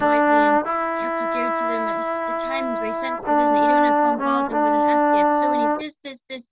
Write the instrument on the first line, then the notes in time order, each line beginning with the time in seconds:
trombone
0.00 D4
0.65 E4
3.26 D4
4.18 C#4
4.52 D4